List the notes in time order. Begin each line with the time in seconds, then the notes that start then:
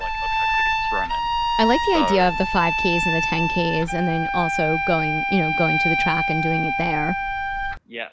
0.00 A5
1.09 A#5
2.18 A5
3.87 G5